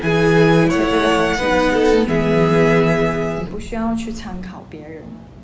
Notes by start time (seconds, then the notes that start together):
0.00 E3 E4 G#4 G#5
0.68 A3 C#5 F#5
1.38 B3 D#4 B4
1.72 A4
2.04 E3 B3 G#4 E5